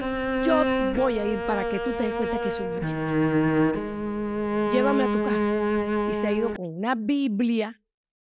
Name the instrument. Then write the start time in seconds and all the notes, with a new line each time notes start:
cello
0.00 C4
0.96 A#3
2.81 D#3
3.74 G#3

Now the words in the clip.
yo voy a ir para que tú te des cuenta que eso no es verdad. Llévame a tu casa. Y se ha ido con una Biblia